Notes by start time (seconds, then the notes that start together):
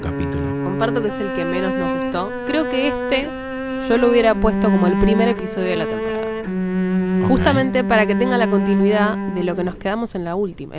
0.00 C#3
1.07 C4
2.14 B3
3.24 C4
4.30 G3
5.36 A3
6.45 F#3
7.50 G3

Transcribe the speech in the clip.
capítulo? Comparto que es el que menos nos gustó. Creo que este yo lo hubiera puesto como el primer episodio de la temporada. Justamente para que tenga la continuidad de lo que nos quedamos en la última,